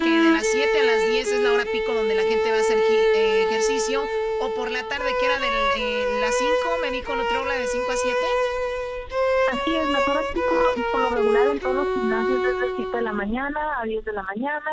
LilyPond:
\new Staff \with { instrumentName = "violin" } { \time 4/4 \tempo 4 = 145 e'4 a'2 gis'4 | a'1~ | a'1 | b'4 cis''4 b'2~ |
b'4 ais'4 b'2~ | b'2 c''4 cis''4~ | cis''4 b'4 ais'4 gis'4 | fis'1 | }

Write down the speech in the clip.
que de las 7 a las 10 es la hora pico donde la gente va a hacer eh, ejercicio, o por la tarde que era de las 5, me dijo nutrióloga, de 5 a 7. Así es, las horas pico por lo regular en todos los gimnasios es de 7 de la mañana a 10 de la mañana